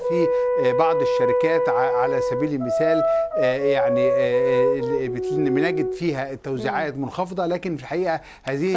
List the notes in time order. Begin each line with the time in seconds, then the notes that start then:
0.00 B4
2.59 E5
3.31 D#5
3.57 C#5
4.30 B4
4.78 A#4
5.04 F#4